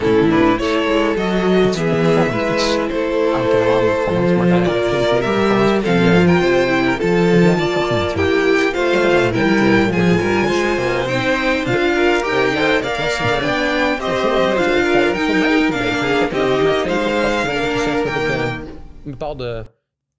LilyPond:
<<
  \new Staff \with { instrumentName = "violin" } { \time 4/4 \tempo 4 = 103 a'8 b'8 cis''4 dis''4 e''4~ | e''4 c''2. | d''4 e''4 f''8. g''4~ g''16 | a''2 g''4 f''4 |
g''4 gis''2 g''4 | f''4 g''4 f''4 g''4 | dis''4 f''4 g''4 f''4 | dis''4 f''2 g''4 | }
  \new Staff \with { instrumentName = "violin" } { \time 4/4 e'4 a'2 gis'4 | b'4 a'2. | ais'2 a'8. ais'16 c''8. ais'16 | a'4 d''4 g'4 c''4 |
ais'4 gis'8 ais'8 c''2~ | c''8 ais'4 c''8 d''2 | c''4. ais'2 gis'8 | g'4 c''4 ais'2 | }
  \new Staff \with { instrumentName = "viola" } { \time 4/4 cis'8 d'8 e'4 fis'4 b4 | e'2. f'4~ | f'4 g'4 c'8 f'4 e'8 | f'2 e'4 f'4 |
e'4 f'2 dis'4 | f'4 g'8 a'8 ais'4 d'4 | g'4 f'4 dis'4 d'4 | dis'2 d'4 ais4 | }
  \new Staff \with { instrumentName = "cello" } { \time 4/4 a,4 a8 gis8 fis4 e4 | gis4 a2 f4 | ais4 g4 f4 c4 | f4 ais2 a4 |
g4 f8 g8 gis8 ais8 c'4 | d'4 dis'4 ais4 b4 | c'4 d'4 dis'4 ais4 | c'8 ais8 gis4 ais4 dis4 | }
>>